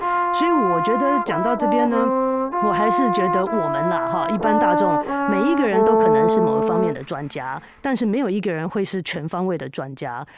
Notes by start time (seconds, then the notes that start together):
0.00 F4
1.29 E4
1.58 D4
1.89 C4
2.51 F4
3.45 E4
4.42 D4
5.07 C#4
5.70 A3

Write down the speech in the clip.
所以我觉得讲到这边呢，我还是觉得我们啦，哈，一般大众每一个人都可能是某一方面的专家，但是没有一个人会是全方位的专家。